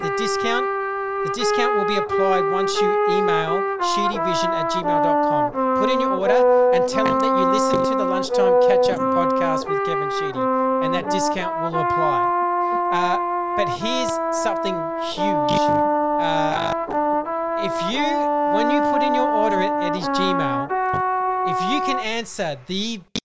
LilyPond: \new Staff \with { instrumentName = "trombone" } { \time 4/4 \tempo 4 = 87 g'2 gis'4 g'4 | gis'4 g'8 f'8 e'4 d'4 | c'4 b4 c'2 | b4 c'4 g'4 c'4 |
d'8 e'8 f'2. | e'2 d'2 | e'8 d'8 e'4 d'2~ | d'4 cis'4 fis'2 | }